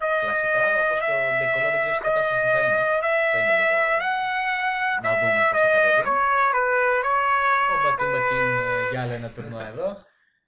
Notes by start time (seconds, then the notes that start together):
0.00 D#5
1.00 E5
2.03 D#5
3.01 E5
4.00 F#5
5.03 E5
5.53 D#5
6.04 C#5
6.52 B4
7.03 C#5
7.98 B4